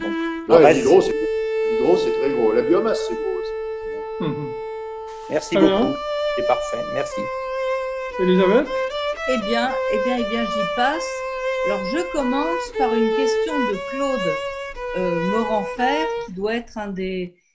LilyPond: \new Staff \with { instrumentName = "violin" } { \time 4/4 \tempo 4 = 118 e'4 a'2.~ | a'1~ | a'2. d''4~ | d''2 c''2 |
b'4 c''8 d''8 e''8 d''8 c''4 | d''4. c''2~ c''8 | b'4 a'4. b'8 cis''4~ | cis''4 b'2 ais'4 | }